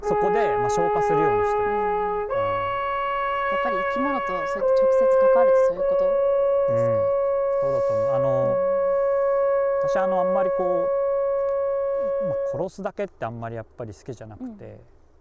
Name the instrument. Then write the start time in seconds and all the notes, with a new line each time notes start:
horn
0.02 G#4
2.29 C#5
4.59 C5
5.76 C#5